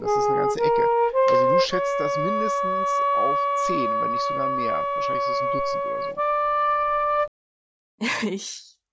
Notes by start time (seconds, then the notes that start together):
0.00 G#4
0.56 A#4
1.12 C5
1.69 C#5
6.15 D5